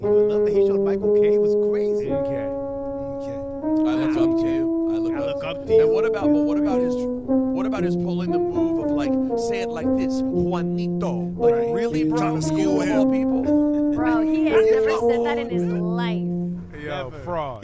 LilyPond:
\new Staff \with { instrumentName = "tuba" } { \time 4/4 \tempo 4 = 116 gis4 g4 gis2 | cis'2. dis'4 | e'2 cis'4 a4 | d'4 b4 c'4 f4 |
f'8 e'8 d'8 c'8 ais4 c'4 | f2 ais4 dis4 | dis'8 d'8 c'4 d'4 dis'4 | a4 ais4 f2 | }